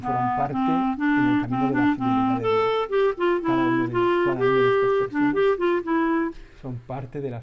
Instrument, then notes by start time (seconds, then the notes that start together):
clarinet
0.00 B3
0.50 C4
0.97 D4
1.48 C4
1.71 D4
1.96 C4
2.40 A4
2.89 G4
3.17 F4
3.40 E4
3.90 F4
4.36 G4
5.10 D4
5.33 G4
5.58 F4
5.83 E4